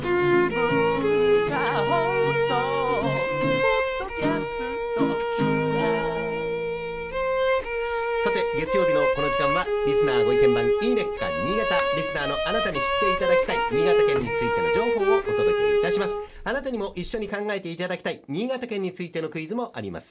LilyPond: \new Staff \with { instrumentName = "violin" } { \time 4/4 \tempo 4 = 118 f'4 ais'4 gis'4 ais'4~ | ais'2 c''2 | ais'1~ | ais'2 c''4 ais'4~ |
ais'4 c''4 cis''4 gis'4~ | gis'2 cis''2 | dis''4 cis''4 c''8 ais'8 gis'4 | ais'4. g'8 gis'2 | }